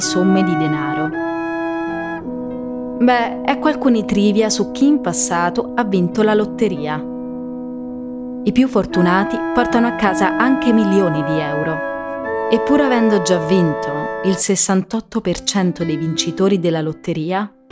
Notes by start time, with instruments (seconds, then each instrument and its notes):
0.00 tuba D#4, trombone F#4, horn B4, trumpet F#5
1.09 tuba E4, trombone E4, trumpet G#5
2.20 tuba B3, trombone D#4, trumpet F#5
8.88 trombone E4, tuba E4, trumpet G#5
10.03 tuba D#4
11.11 tuba C#4, horn C#5
12.23 tuba A3, trumpet A5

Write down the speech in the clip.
somme di denaro? Beh, ecco alcuni trivia su chi in passato ha vinto la lotteria. I più fortunati portano a casa anche milioni di euro. E pur avendo già vinto, il 68% dei vincitori della lotteria